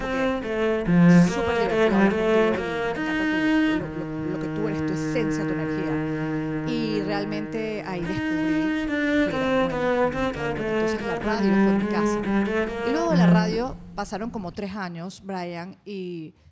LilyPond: \new Staff \with { instrumentName = "cello" } { \time 4/4 \tempo 4 = 142 c'4 a4 f4 ais4 | a8 g8 a4 ais4 dis'4~ | dis'4 dis2.~ | dis1~ |
dis2. dis'4~ | dis'4 d'4 c'4 b4 | c'8 ais8 a4 ais8 gis8 g4 | gis4 g8 a8 ais4 f4 | }